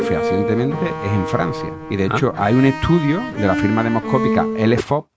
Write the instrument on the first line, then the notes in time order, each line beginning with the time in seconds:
double bass
0.00 A#3
0.72 D#3
2.41 D#4
3.35 D4
4.03 A3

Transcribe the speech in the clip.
fehacientemente, es en Francia. Y de hecho, hay un estudio de la firma demoscópica LFOP.